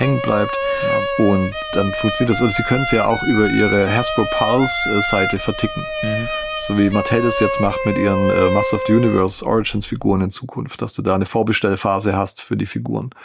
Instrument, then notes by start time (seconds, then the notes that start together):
violin
0.00 C#5
1.51 D#5
2.29 F5
3.09 F#5
3.85 D#5
4.58 F5
5.36 D#5
6.91 C#5
7.69 C5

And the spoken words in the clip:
hängen bleibt. Ja. Und dann funktioniert das. Und sie können es ja auch über ihre Hasbro Pulse äh, verticken. Mhm. So wie Mattel das jetzt macht mit ihren äh, Master of the Universe Origins Figuren in Zukunft, dass du da eine Vorbestellphase hast für die Figuren.